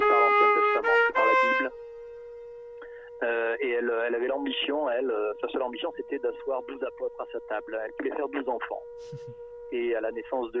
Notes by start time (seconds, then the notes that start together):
0.00 G#4
0.83 A#4
1.14 C5
1.68 A#4